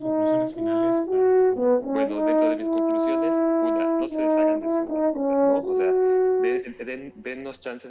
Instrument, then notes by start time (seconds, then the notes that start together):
horn
0.00 D#4
0.55 E4
1.06 F#4
1.56 B3
1.83 C#4
2.07 D#4
2.57 E4
4.10 D#4
4.61 E4
4.89 D#4
5.13 C#4
5.63 F#4